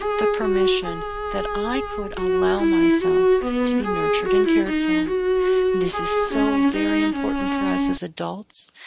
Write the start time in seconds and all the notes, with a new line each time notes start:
0.00 G#4
0.40 F#4
0.83 G#4
2.16 F#4
2.59 E4
3.00 F#4
3.41 B3
3.84 G#4
4.25 F#4
4.45 E4
4.66 D#4
5.06 F#4
5.92 G#4
6.30 C#4
6.72 D#4
7.12 C#4